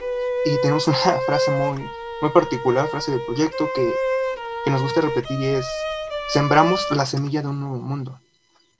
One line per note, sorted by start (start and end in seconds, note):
0.00 0.86 B4
0.86 1.73 C5
1.79 3.51 A#4
3.51 4.36 C5
4.36 5.23 A#4
5.25 6.09 D#5
6.09 6.96 D5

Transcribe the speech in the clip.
Y tenemos una frase muy, muy particular, frase del proyecto que, que nos gusta repetir es, sembramos la semilla de un nuevo mundo